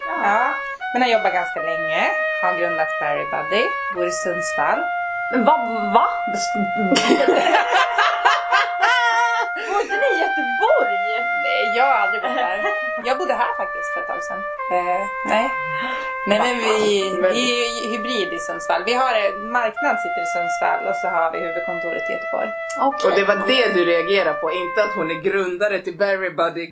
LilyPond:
\new Staff \with { instrumentName = "trumpet" } { \time 4/4 \tempo 4 = 76 cis''4 fis''4 dis''2 | cis''4 dis''4 f''2~ | f''1~ | f''8 g''4 f''2 dis''8~ |
dis''8 d''2 c''4.~ | c''4. d''2~ d''8~ | d''4 f''2 e''4~ | e''4 d''2 c''4 | }